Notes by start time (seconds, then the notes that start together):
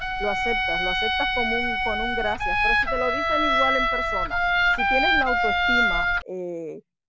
0.00 F#5
2.39 G#5
2.86 E5
4.29 F5
4.77 G5
5.25 F5